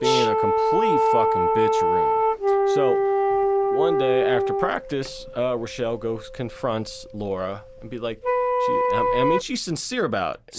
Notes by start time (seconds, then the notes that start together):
0.00 A4
2.37 G4
4.73 C5
8.23 B4